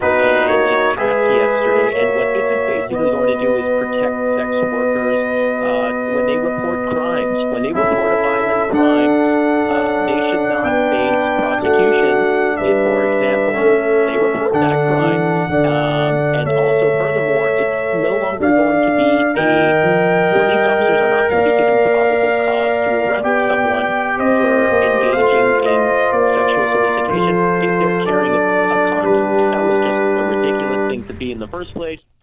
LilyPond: <<
  \new Staff \with { instrumentName = "trumpet" } { \time 4/4 \tempo 4 = 62 b'8 cis''8 e''2 dis''4~ | dis''1 | e''4 fis''2 g''4 | fis''4 e''2 fis''4~ |
fis''4 e''2 f''4 | g''2 f''2 | g''4 dis''4 f''8 dis''8 d''4 | c''4 d''4 b'2 | }
  \new Staff \with { instrumentName = "horn" } { \time 4/4 fis'4 b'4 cis''4 b'4~ | b'1 | a'2. b'4 | fis'4 b'4 a'2 |
d''4 cis''2 d''4 | dis''2 d''2~ | d''4 c''2~ c''8 ais'8 | a'2 g'2 | }
  \new Staff \with { instrumentName = "trombone" } { \time 4/4 dis'4 gis'4 fis'2~ | fis'1 | e'4 d'2.~ | d'2 cis'4 d'4 |
a'1 | ais'1 | g'2 f'2~ | f'4 d'2. | }
  \new Staff \with { instrumentName = "tuba" } { \time 4/4 b8 ais8 gis4 ais4 b4~ | b1 | cis'4 d'4 cis'4 b4 | a4 g4 a4 d8 e8 |
d4 a2 d'4 | dis8 f8 g8 gis8 ais2 | b4 c'8 ais8 a4 ais4 | f4 fis4 g2 | }
>>